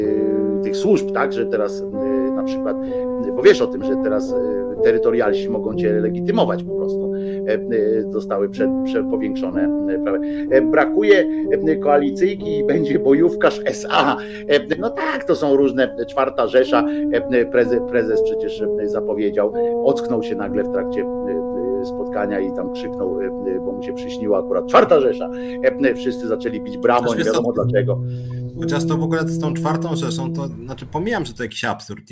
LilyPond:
\new Staff \with { instrumentName = "tuba" } { \time 4/4 \tempo 4 = 63 g2 c'4 b4 | c'8 b8 a8 g8 f4 g4~ | g4 c'4 d'4 dis'4 | g4 gis2~ gis8 cis'8~ |
cis'4. d'8 cis'8 b8 a8 gis8~ | gis8 ais4 b2~ b8~ | b1~ | b4 b,4 e2 | }